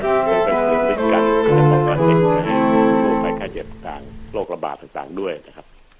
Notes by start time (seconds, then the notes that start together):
0.00 C4 G4 E5
0.25 A4
0.46 G#3 B3 B4
0.96 A3 E4 A4 C5
1.43 D3 F4 B4
1.71 C5
1.85 D5
1.94 E3 E4 G#4 B4
2.20 D4
2.43 A3 C4 E4 A4